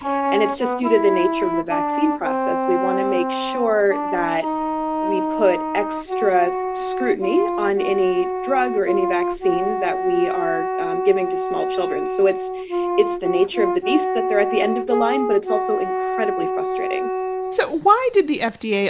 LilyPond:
\new Staff \with { instrumentName = "saxophone" } { \time 4/4 \tempo 4 = 109 cis'4 b8 e'4. d'4 | c'2. d'4 | dis'2. fis'4~ | fis'4 f'4 fis'2 |
f'4 fis'2.~ | fis'2. f'4 | fis'8 f'8 fis'2 gis'4 | fis'1 | }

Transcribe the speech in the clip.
And it's just due to the nature of the vaccine process. We want to make sure that we put extra scrutiny on any drug or any vaccine that we are um, giving to small children. So it's it's the nature of the beast that they're at the end of the line, but it's also incredibly frustrating. So, why did the FDA